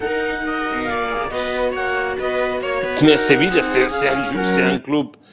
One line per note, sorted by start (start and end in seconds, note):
0.00 0.86 D#4
0.00 0.42 D#4
0.00 0.41 A#4
0.00 0.84 F#5
0.42 1.07 A#4
0.42 0.89 D#5
0.84 1.31 D5
0.84 1.27 F5
0.90 1.31 A#3
1.10 1.30 G#4
1.29 1.74 B3
1.29 3.47 F#4
1.29 1.71 B4
1.29 1.73 D#5
1.71 2.17 A#3
1.71 2.15 C#5
1.71 2.18 F#5
2.19 2.60 B3
2.19 2.62 B4
2.19 2.62 D#5
2.60 2.81 A#3
2.60 2.83 C#5
2.60 3.05 C#5
2.81 3.03 B3
2.81 3.03 B4
3.03 3.47 D#4
3.03 3.47 A#4
3.03 3.90 F#5
3.48 3.90 C4
3.48 3.91 D#4
3.48 4.34 G#4
3.90 4.33 C#4
3.90 4.78 C#4
3.90 4.34 F5
4.33 4.77 F#3
4.33 4.77 A#4
4.33 4.78 F#5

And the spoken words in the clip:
mm. Mais Séville, c'est un, un, club